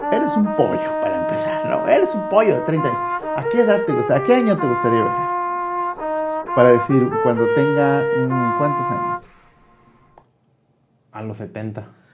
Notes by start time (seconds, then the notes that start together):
0.00 D4
0.44 D#4
2.75 F4
3.22 D#4
3.42 A#4
3.88 G#4
4.13 G4
4.58 F4
5.99 D#4
6.46 F4
6.89 G4
7.11 A4
7.36 A#4
8.29 F4